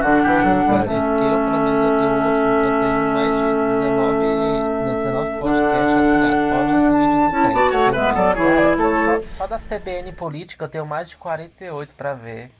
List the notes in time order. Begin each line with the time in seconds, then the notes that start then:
0.00 D3 D4 F#4 F#5
0.23 E3 G4
0.43 F#3 A4
0.66 G3
0.84 A3 C#4 E5
5.42 D3 D4 F#5
6.70 D4
6.92 A5
7.30 C#4 E4
7.52 B3 F#4 D5
7.70 A3 C#5 F#5
7.92 G#3 B3 B4 E5
8.15 F#3 A4 D5
8.34 E3 E4 G#4 C#5
8.56 D5
8.76 A3 A4 C#5